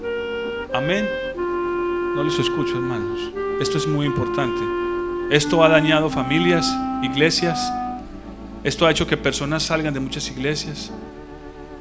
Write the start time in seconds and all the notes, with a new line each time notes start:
0.00 A#4
0.68 C5
1.35 F4
3.32 G4
4.03 F4
5.38 D4
6.05 C4
7.35 B3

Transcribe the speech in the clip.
Amén. No les escucho, hermanos. Esto es muy importante. Esto ha dañado familias, iglesias. Esto ha hecho que personas salgan de muchas iglesias